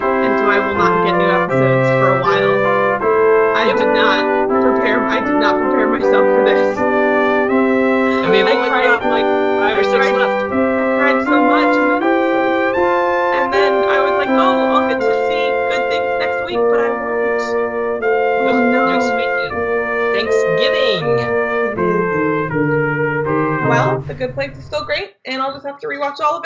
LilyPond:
<<
  \new Staff \with { instrumentName = "trumpet" } { \time 4/4 \tempo 4 = 80 c''4. d''8 e''4 d''4 | c''4 b'4 a'2 | g'4 d''4 e''4 fis''8. f''16 | g''2 e''4 f''4 |
g''4 a''4 g''2 | f''2 d''2 | f''2 d''4 dis''4 | d''4 c''4 ais'4 c''4 | }
  \new Staff \with { instrumentName = "horn" } { \time 4/4 g'4 a'8 b'8 c''4 b'4 | a'4. g'4 fis'16 e'16 fis'4 | d'4 g'2 a'4 | g'4 b'4 c''4 b'4 |
c''2 d''4 c''4~ | c''2 ais'2 | c''2 ais'4 c''4 | ais'4 a'4 ais'4. a'16 g'16 | }
  \new Staff \with { instrumentName = "trombone" } { \time 4/4 e'4 f'4 g'4. f'8 | e'4 d'4 e'4 d'8 c'8 | b4 d'4 c'2 | d'4 g'2 f'4 |
g'4 f'2 e'4 | f'1~ | f'1~ | f'2. g'8 dis'8 | }
  \new Staff \with { instrumentName = "tuba" } { \time 4/4 c'4 f4 c4 g4 | a4 b4 c'4 d'4 | g4 b4 c'4 a4 | b4 g4 c'4 d'4 |
e'4 f'4 g'4 c'4 | a2 ais2 | a2 ais4 a4 | ais4 f8 dis8 d4 dis8 c8 | }
>>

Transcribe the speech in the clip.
And so I will not get new episodes for a while. I Yep. did not prepare I did not prepare myself for this. And we've I only cried- got like five I or six cried- left. I cried so much in the episode. And then I was like, oh, I'll get to see good things next week, but I won't. Oh Nope, no. Next week is Thanksgiving. It is. Well, The Good Place is still great, and I'll just have to rewatch all of